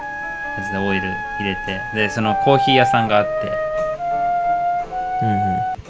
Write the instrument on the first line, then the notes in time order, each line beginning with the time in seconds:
flute
0.00 G#5
2.21 G5
3.08 D#5
3.97 F5
4.88 F#5